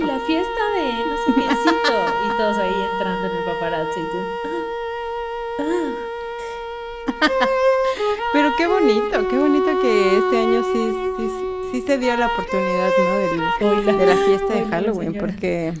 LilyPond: \new Staff \with { instrumentName = "violin" } { \time 4/4 \tempo 4 = 130 ais'1~ | ais'1~ | ais'1~ | ais'2.~ ais'8. c''16~ |
c''4~ c''16 gis'8 ais'4 gis'4 fis'16~ | fis'1~ | fis'2 ais'4 c''4~ | c''4 ais'8 gis'8 g'2 | }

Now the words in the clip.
Ay, la fiesta de no sé quiéncito. y todos ahí entrando en el paparazzi y tú. Ah. Pero qué bonito, qué bonito que este año sí, sí, sí se dio la oportunidad, ¿no? Del, de la fiesta de Halloween, porque...